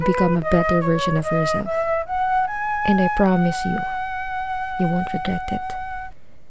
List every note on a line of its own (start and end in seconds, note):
0.00 0.39 B4
0.42 0.81 D#5
0.81 1.21 C#5
1.22 1.63 D#5
1.64 2.05 E5
2.06 2.46 F#5
2.47 3.25 G#5
3.25 6.10 F#5